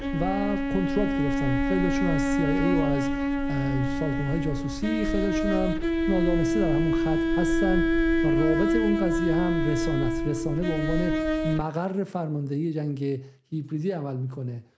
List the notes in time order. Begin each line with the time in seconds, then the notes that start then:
0.00 C#4
4.82 D#4
5.81 E4
10.61 D#4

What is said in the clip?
و کنترات گرفتن. خیلیشون از CIA و از سازمان های جاسوسی خیلیشون هم نادانسته در همون خط هستن و رابط اون قضیه هم رسانه است. رسانه به عنوان مقر فرماندهی جنگ هیبریدی عمل می‌کنه.